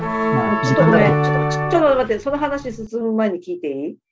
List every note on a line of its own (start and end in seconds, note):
0.00 0.93 A3
0.00 0.93 E4
0.00 1.85 A4
0.00 0.92 C#5
0.92 1.87 D3
0.92 1.85 F#4
0.92 1.85 D5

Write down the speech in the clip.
まあ、ちょっとごめん、ちょっと、ちょっと待って、その話進む前に聞いていい？